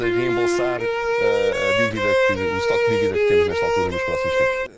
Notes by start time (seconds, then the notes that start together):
0.01 F4
0.78 A#4
1.52 C#5
1.96 C5
2.34 A#4
3.12 G#4
3.50 A#4
3.91 C5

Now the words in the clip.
a reembolsar uh, a dívida que, o estoque de dívida que temos nesta altura nos próximos tempos.